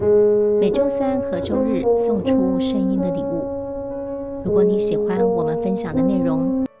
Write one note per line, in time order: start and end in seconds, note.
0.00 0.72 G#3
0.72 1.46 C#4
1.51 1.82 C4
1.82 2.20 A#3
2.24 2.97 C4
2.97 4.45 C#4
4.46 5.16 G#3
5.16 5.90 A#3
5.94 6.66 C4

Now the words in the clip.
每周三和周日送出声音的礼物。如果你喜欢我们分享的内容，